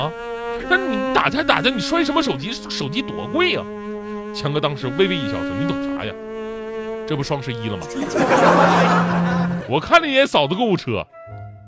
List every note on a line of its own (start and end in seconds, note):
0.00 0.60 A#3
0.62 1.19 C4
1.19 2.39 C#4
2.40 4.80 G#3
4.80 6.00 C#4
6.00 7.20 A3
7.23 8.41 A#3
8.41 9.61 F3